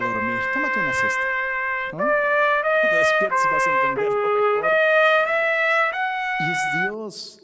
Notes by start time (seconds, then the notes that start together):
0.00 C5
1.98 D5
2.63 D#5
3.30 C5
3.96 G#4
4.62 D#5
5.26 E5
5.92 F#5